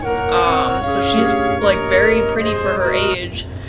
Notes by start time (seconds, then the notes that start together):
0.00 A#3 A#4 C#5 F#5
0.43 C4
0.81 C#4 G#4 F5
1.58 A#3 A#4 D#5
2.37 G#3 G#4 C5
2.79 F#4 A#4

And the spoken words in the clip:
Um so she's like very pretty for her age